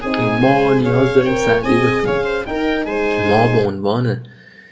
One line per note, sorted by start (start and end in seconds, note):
0.00 0.41 C4
0.00 0.42 D#4
0.00 0.41 G#4
0.00 0.82 G#5
0.41 0.82 G#3
0.41 1.24 G#4
0.41 0.82 C5
0.82 1.23 C#4
0.82 1.64 C#5
0.82 1.24 F5
1.24 1.44 C4
1.24 1.64 A#4
1.24 1.62 G5
1.44 1.63 A#3
1.62 2.03 C4
1.62 2.45 G#4
1.62 2.05 D#5
1.62 2.02 G#5
2.04 2.45 C#4
2.04 2.24 C#5
2.04 2.45 F5
2.24 2.44 C5
2.45 2.85 D#4
2.45 3.65 D#4
2.45 2.86 A#4
2.45 2.85 G5
2.85 3.65 G#3
2.85 3.65 C5
2.85 3.65 G#5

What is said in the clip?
ما نیاز داریم سعدی بخونیم. ما به عنوان